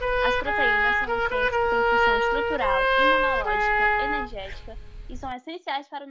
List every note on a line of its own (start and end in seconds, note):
0.00 0.43 B4
0.45 1.07 G#4
1.07 1.29 A#4
1.30 1.51 B4
1.51 2.58 A#4
2.59 3.45 C5
3.45 4.30 G#4